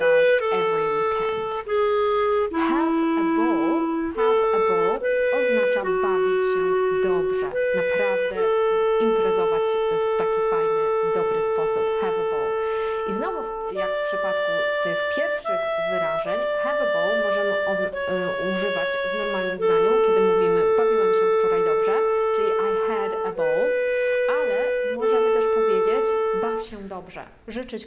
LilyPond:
\new Staff \with { instrumentName = "clarinet" } { \time 4/4 \tempo 4 = 72 b'8 a'4. gis'4 e'4~ | e'4 a'4 b'4 fis'4~ | fis'4 b'4 a'2~ | a'1~ |
a'8 d''2 e''4 d''8~ | d''4. cis''2 a'8~ | a'1 | b'2 a'2 | }